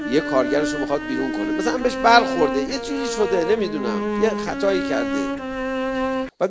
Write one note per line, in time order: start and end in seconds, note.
0.00 0.88 D4
0.88 1.77 D#4
1.79 2.68 C4
2.71 3.57 A#3
3.57 4.47 G#3
4.49 5.38 C#4
5.38 6.27 C4